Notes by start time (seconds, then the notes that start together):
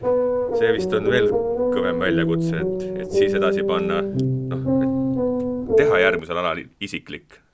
0.03 B3
0.50 A#3
0.76 F#3
1.05 G#3
1.31 A#3
1.55 B3
2.05 E3
2.57 F#3
3.12 G3
4.13 C3
4.65 C4
5.16 B3
5.69 A3